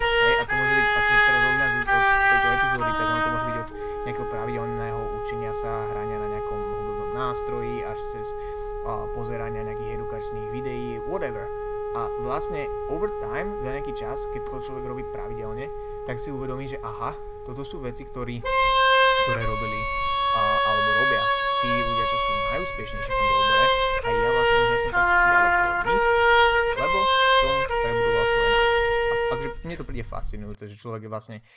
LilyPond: \new Staff \with { instrumentName = "oboe" } { \time 4/4 \tempo 4 = 65 ais'8 gis'4. g'4 dis'4 | gis'1~ | gis'1~ | gis'1~ |
gis'1 | c''4 cis''2.~ | cis''4 c''4 ais'4 f'4 | ais'4 c''4 ais'2 | }